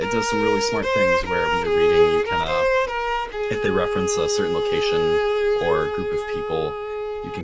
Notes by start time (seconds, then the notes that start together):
0.00 A#4
0.82 C5
1.25 A#4
1.64 G#4
2.25 A#4
2.46 C5
2.87 A#4
3.31 G#4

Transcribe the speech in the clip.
it does some really smart things where when you're reading you can uh if they reference a certain location or group of people, you can